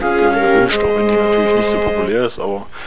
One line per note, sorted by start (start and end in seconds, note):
0.00 0.71 C#4
0.00 0.35 F4
0.00 0.34 G#4
0.00 0.69 F5
0.34 0.69 G4
0.34 0.69 A#4
0.69 2.09 G#3
0.69 2.08 G#4
0.69 2.09 C5
0.69 2.08 D#5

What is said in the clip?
gern gewünscht, auch wenn die natürlich nicht so populär ist, aber